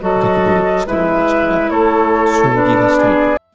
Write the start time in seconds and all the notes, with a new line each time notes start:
0.00 F#3 F#4 A4 D#5
0.85 G#3 E4 B4 E5
1.69 A3 A4 C#5
2.52 B3 D4 D5
2.97 G#4